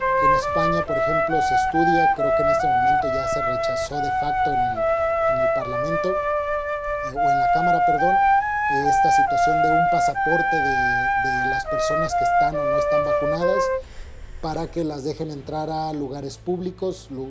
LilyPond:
\new Staff \with { instrumentName = "flute" } { \time 4/4 \tempo 4 = 139 c''4 d''4 e''4 fis''4 | g''4 e''4 fis''4 e''4~ | e''4 fis''2 e''4~ | e''4 d''2.~ |
d''8 f''2 g''4 gis''8~ | gis''8 g''4 f''2 g''8~ | g''2. dis''4 | f''4 d''2 c''4 | }